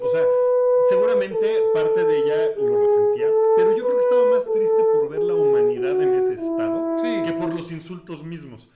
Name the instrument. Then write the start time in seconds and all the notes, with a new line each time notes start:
horn
0.00 B4
1.31 A4
2.56 G#4
3.17 A4
3.81 B4
4.46 A4
5.13 G#4
5.76 F#4
6.36 E4